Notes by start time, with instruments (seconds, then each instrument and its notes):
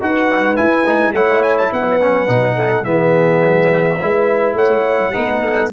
0.00 tuba D#4, trombone F#4, horn B4, trumpet F#5
0.55 trombone E4, tuba E4, trumpet G#5
0.85 trombone D#4
1.12 tuba A3, trombone E4, horn C#5, trumpet F#5
1.42 trumpet G#5
1.57 trumpet A5
1.72 tuba B3, horn B4, trumpet F#5
2.00 trombone C#4
2.27 tuba B2, trombone D#4
2.55 horn A4
2.83 tuba E3, trombone B3, horn G#4, trumpet E5
3.98 tuba G#3, trombone E4, horn B4
4.54 tuba A3, horn C#5, trumpet F#5
5.13 tuba B3, trombone D#4, horn B4
5.42 horn A4